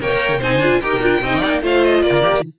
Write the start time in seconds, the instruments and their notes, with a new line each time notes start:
0.00 cello A#3, viola A#4, violin C#5 G5
0.39 cello C4, viola D#4, violin C5 G#5
0.58 cello D4, viola F4
0.81 cello D#4, viola G4, violin A#4 G5
1.01 cello D4, viola F4
1.21 cello C4, viola D#4, violin D#5
1.39 cello A#3, violin D5
1.61 cello A3, viola F4, violin C5 F5
1.84 violin D#5
2.02 cello A#3, violin A#4 D5
2.22 viola G4